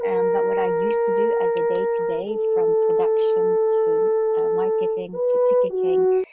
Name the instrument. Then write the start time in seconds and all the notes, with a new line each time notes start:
horn
0.00 A#4
2.26 A4
5.13 B4
5.69 F#4